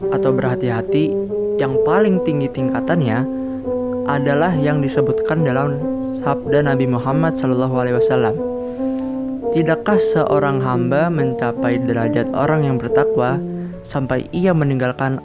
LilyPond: \new Staff \with { instrumentName = "tuba" } { \time 4/4 \tempo 4 = 140 g4 fis4 g4 gis4 | a4 b4 c'2~ | c'8 b2 c'4 a8~ | a8 b4 c'4 b8 a8 b8~ |
b8 c'4. b8 a4 b8~ | b8 c'4. ais4 a4 | g4 f4 ais4 c'4 | d'8 c'8 ais4 a4 f4 | }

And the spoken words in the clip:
atau berhati-hati yang paling tinggi tingkatannya adalah yang disebutkan dalam sabda Nabi Muhammad SAW. Tidakkah seorang hamba mencapai derajat orang yang bertakwa sampai ia meninggalkan